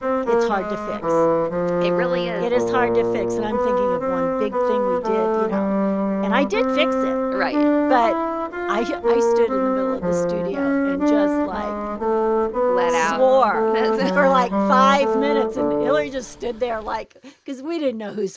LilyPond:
\new Staff \with { instrumentName = "bassoon" } { \time 4/4 \tempo 4 = 120 c'8 ais8 gis4 e4 f4~ | f4 ais,2 b4 | c'4 b4 a4 g4~ | g4 c'2 d'4 |
e'4 f'4 ais4 c'4 | f4 cis'4 d'4 gis4 | a4 b4 gis4 a4 | fis4 g4 a4 d4 | }